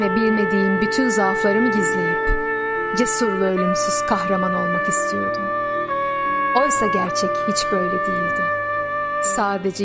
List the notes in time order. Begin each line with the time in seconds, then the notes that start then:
0.00 A4
3.55 D5
5.88 C#5
7.07 D5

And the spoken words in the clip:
ve bilmediğim bütün zaaflarımı gizleyip cesur ve ölümsüz kahraman olmak istiyordum. Oysa gerçek hiç böyle değildi. Sadece